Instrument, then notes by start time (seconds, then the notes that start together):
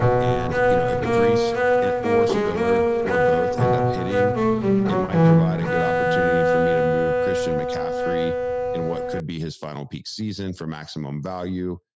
double bass
0.00 B2
0.51 B3
1.04 A#3
1.54 B3
2.03 A#3
2.32 G#3
2.56 A#3
3.08 B3
3.59 B2
4.10 B3
4.35 A3
4.61 G3
4.89 F#3
5.13 E3
5.65 B3